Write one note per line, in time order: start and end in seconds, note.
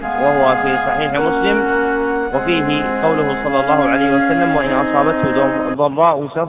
0.00 1.15 G#3
0.00 1.16 B3
0.00 1.12 G#4
0.00 1.17 F5
1.12 2.31 A#3
1.12 2.31 C#4
1.12 2.28 F#4
1.12 3.47 F#5
2.31 3.47 G#3
2.31 3.46 C4
2.31 5.74 G#4
3.47 4.62 C#4
3.47 4.61 C#4
3.47 4.62 F5
4.61 5.74 C4
4.61 5.74 D#4
4.61 5.74 D#5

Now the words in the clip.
وهو في صحيح مسلم وفيه قوله صلى الله عليه وسلم وإن أصابته ضراء